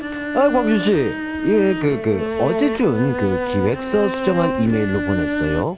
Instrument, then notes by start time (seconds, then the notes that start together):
cello
0.00 D4
0.92 D#4
1.89 A3
2.79 B3
3.73 C4
4.70 D4